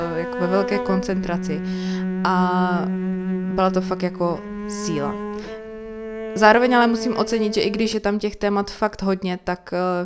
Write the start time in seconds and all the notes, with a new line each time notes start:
0.00 B3
1.11 F#3
4.33 G#3
5.45 A3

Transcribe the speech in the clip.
jako ve velké koncentraci. A byla to fakt jako síla. Zároveň ale musím ocenit, že i když je tam těch témat fakt hodně, tak eh,